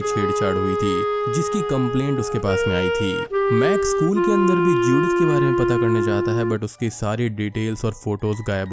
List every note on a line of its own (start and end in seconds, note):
0.00 2.44 G#4
2.44 3.27 A#4
3.30 4.12 G4
4.12 6.56 F4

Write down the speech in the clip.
छेड़छाड़ हुई थी, जिसकी कंप्लेंट उसके पास में आई थी। मैक स्कूल के अंदर भी जूडिथ के बारे में पता करने जाता है, बट उसकी सारी डिटेल्स और फ़ोटोज़ गायब